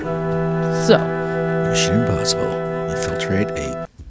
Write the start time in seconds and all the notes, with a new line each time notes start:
0.00 E3 B3 G4 E5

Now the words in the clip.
So, Mission Impossible. Infiltrate a